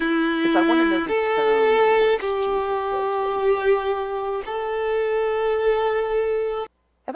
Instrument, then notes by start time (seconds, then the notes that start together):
violin
0.00 E4
1.08 A4
2.20 G4
4.45 A4